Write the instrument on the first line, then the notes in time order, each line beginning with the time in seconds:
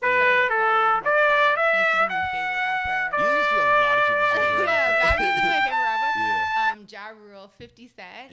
trumpet
0.01 B4
0.49 A4
1.05 D5
1.56 E5
2.09 F#5
3.11 D5
4.66 E5
5.17 G5
5.70 A5